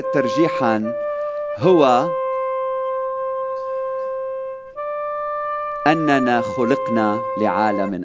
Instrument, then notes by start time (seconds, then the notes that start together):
saxophone
0.00 C5
0.81 D5
1.59 C5
4.74 D5
6.32 C5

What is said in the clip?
ترجيحا هو أننا خلقنا لعالم